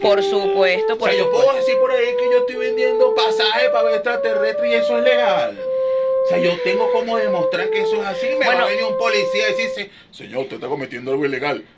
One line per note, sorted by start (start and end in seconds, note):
0.00 0.73 G4
0.73 0.98 A4
1.00 1.50 B4
1.51 2.01 C5
2.01 2.51 B4
2.53 3.54 A4
3.54 4.04 D5
4.05 4.52 C#5
4.52 5.53 D5
5.56 6.56 C5
6.56 7.06 B4
7.07 7.56 C5
7.56 8.06 A4
8.09 9.82 C5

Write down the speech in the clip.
Por supuesto, por o sea, yo puedo decir por ahí que yo estoy vendiendo pasajes para ver extraterrestres y eso es legal. O sea, yo tengo como demostrar que eso es así. Me va a venir un policía y decirse, señor, usted está cometiendo algo ilegal.